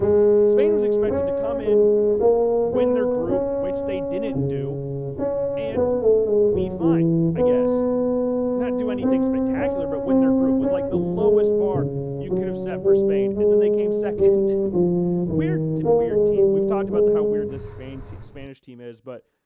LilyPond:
\new Staff \with { instrumentName = "tuba" } { \time 4/4 \tempo 4 = 110 gis2 cis'4 gis4 | ais4 b4 cis'2 | cis4. cis'4 b8 a8 gis8 | fis8 e4 b2~ b8~ |
b8 c'4 cis'4 c'4 cis'8 | f8 gis4 cis4 fis4 g8~ | g8 gis4. g4 f4 | dis4 ais8 gis8 g4 gis4 | }